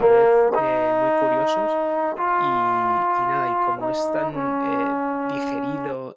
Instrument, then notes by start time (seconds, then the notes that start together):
trombone
0.00 A#3
0.54 D#4
2.17 F4
3.79 D#4
4.33 C#4